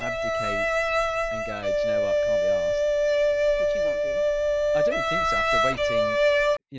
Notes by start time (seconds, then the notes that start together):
0.00 E5
1.62 D5
4.91 E5
5.76 D5